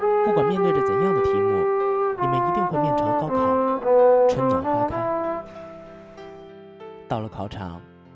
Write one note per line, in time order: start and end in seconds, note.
0.00 0.55 G#4
0.55 2.17 G4
2.17 2.71 F4
2.71 3.26 D4
3.26 3.81 C4
3.83 4.36 B3
4.36 4.63 C4
4.63 4.90 D4
4.90 5.44 E4